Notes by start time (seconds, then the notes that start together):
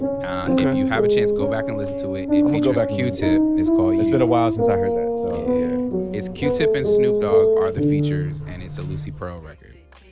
0.00 C#4
0.46 C4
0.95 G#3
1.38 C#4
2.28 D4
2.72 C#4
3.21 D#4
3.65 E4
4.58 A#3
5.45 B3
5.91 F#3
6.42 B3
6.59 A3
6.83 G#3
7.28 A3
7.76 D3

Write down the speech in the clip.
Uh, Okay. If you have a chance, go back and listen to it. It I'm gonna go back and listen to Q-Tip. It's called. It's You. been a while since I heard that. So yeah. It's Q-Tip and Snoop Dogg are the features, and it's a Lucy Pearl record.